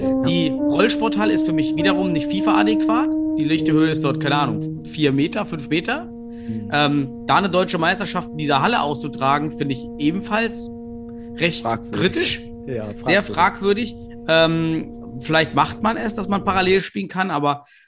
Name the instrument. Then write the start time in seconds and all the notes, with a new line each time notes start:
tuba
0.00 C4
0.57 D4
1.17 D#4
1.77 D4
2.36 D#4
3.56 D#3
4.75 A#3